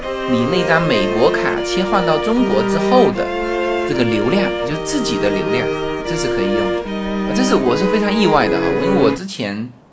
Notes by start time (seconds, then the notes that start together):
0.00 C4 G4 C5 D#5
0.40 A#3
0.80 A3 F4
1.56 A#3 A#4 D5
2.35 G3 G4 D#5
3.12 A3 F4 C5 F5
3.92 A#3 A#4 D5
4.70 D#3 G4 D#5
6.04 A#3 F4 D5
6.84 G3 D#4 D#5
7.60 G#3 G#4 B4
8.00 A#4
8.37 C#3 E4 B4
8.77 C#4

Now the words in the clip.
你那张美国卡切换到中国之后的这个流量，就是自己的流量，这是可以用的啊。这是我是非常意外的哈，我因为我之前